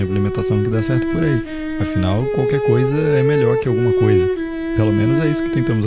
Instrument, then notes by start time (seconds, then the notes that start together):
viola
0.00 F#4
0.73 E4
1.45 D#4
2.20 G#4
2.91 A4
3.65 F#4
4.36 E4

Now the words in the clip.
implementação que dá certo por aí. Afinal, qualquer coisa é melhor que alguma coisa. Pelo menos é isso que tentamos